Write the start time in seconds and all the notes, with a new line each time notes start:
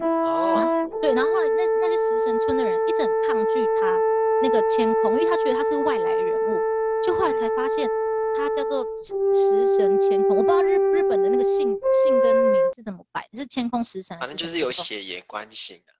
0.00 E4
0.91 A4
9.09 G4
11.82 C5